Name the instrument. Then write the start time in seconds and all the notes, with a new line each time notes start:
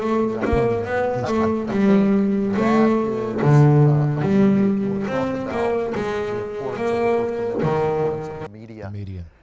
double bass
0.00 A3
0.45 A#3
0.85 B3
1.26 A3
1.70 G3
2.55 A3
3.41 D3
4.21 G3
5.07 C4
5.51 A#3
5.95 G#3
6.76 A#3
7.62 D#3